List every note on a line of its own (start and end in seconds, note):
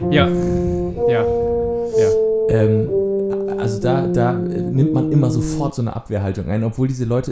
0.00 0.94 F3
0.96 1.90 A#3
1.90 2.86 A3
2.87 3.81 G3
3.81 4.76 F3
4.77 5.70 D#3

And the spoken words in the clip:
Ja. Ja. Ja. Ähm, also da, da äh, nimmt man immer sofort so eine Abwehrhaltung ein, obwohl diese Leute